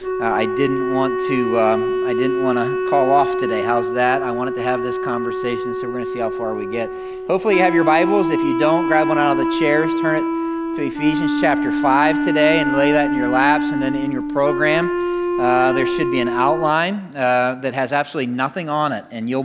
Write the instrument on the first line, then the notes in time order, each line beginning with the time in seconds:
clarinet
0.00 F#4
7.49 E4
10.94 D4
14.42 F4